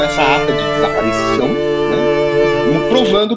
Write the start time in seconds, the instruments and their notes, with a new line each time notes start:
0.00 cello D3, viola A4, violin D5 F5
0.47 violin E5
0.96 cello A2, violin C#5
1.16 viola G4
1.38 cello D3, viola F4, violin A4 D5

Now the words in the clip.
essa ata de desaparição, né? Uhum. Provando